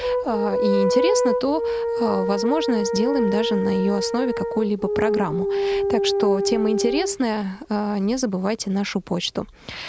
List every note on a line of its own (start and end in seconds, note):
0.00 0.24 B4
0.29 0.48 A#4
0.48 1.44 B4
1.44 4.77 A#4
4.78 5.26 G#4
5.28 7.18 G4